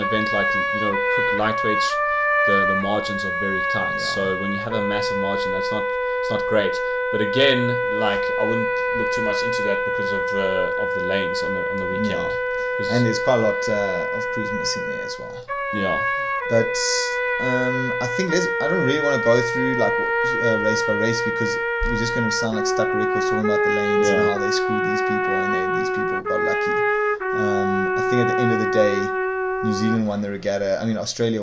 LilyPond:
\new Staff \with { instrumentName = "trumpet" } { \time 4/4 \tempo 4 = 64 cis''4 b'8 cis''8 d''4 cis''4~ | cis''4 b'2.~ | b'1~ | b'1~ |
b'8 cis''4 b'2 ais'8~ | ais'1 | fis'4 gis'4 fis'2 | gis'4 fis'2. | }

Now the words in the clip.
event like you know quick lightweights, the the margins are very tight. Yeah. So when you have a massive margin, that's not it's not great. But again, like I wouldn't look too much into that because of the of the lanes on the on the weekend. Yeah. And there's quite a lot uh, of crews missing there as well. yeah, but um, I think let's. I don't really want to go through like uh, race by race because we're just going to sound like stuck records talking about the lanes and how they screwed these people and they these people got lucky. Um, I think at the end of the day, New Zealand won the regatta. I mean, Australia